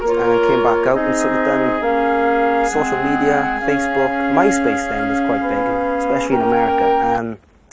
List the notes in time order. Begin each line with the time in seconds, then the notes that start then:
0.00 A#3 F4 A#4 C#5
0.92 C4 D#4 G#4 D#5
1.80 A#3 C#4 F5
2.70 G#3 C4 F#5
3.59 C#4 F5
5.40 B3
6.29 A#3 A#4 G5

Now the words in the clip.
and came back out and sort of done social media, Facebook, MySpace. Then was quite big, especially in America, and